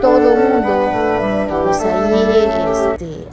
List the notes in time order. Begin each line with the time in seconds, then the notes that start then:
0.00 D4 A4 F#5
0.31 C#4
0.62 B3 B4
0.92 A3
1.18 G3 E5
1.48 E3 G4 F#5
1.64 G5
1.78 A3 A4 E5
2.10 G3
2.37 A3 C#4
2.66 G4